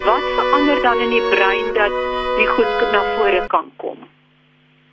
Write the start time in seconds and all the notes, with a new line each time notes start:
0.00 B3 F#4 B4 D5
0.85 A#3 C#5
1.72 B3 B4 D#5
2.60 G#3 G#4 F5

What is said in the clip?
Wat verander dan in die brein dat die goed na vore kan kom?